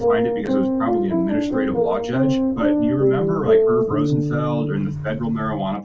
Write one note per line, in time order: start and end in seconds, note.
0.00 0.43 A#3
0.47 0.86 C4
0.86 1.08 F4
1.10 1.29 E4
1.29 1.50 D4
1.52 1.73 C4
1.74 2.12 A#3
2.12 2.55 C4
2.60 2.98 D4
2.98 3.42 G3
3.45 3.88 A3
3.89 4.76 D3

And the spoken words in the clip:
find it because it was probably an administrative law judge. But you remember like Irv Rosenfeld and the federal marijuana